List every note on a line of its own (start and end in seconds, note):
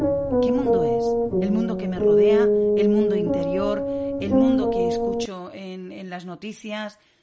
0.00 0.30 C#4
0.30 0.63 B3
0.64 1.30 A#3
1.31 1.97 F#3
1.98 3.25 G#3
3.25 4.24 C#4
4.30 4.61 C4
4.61 5.26 A#3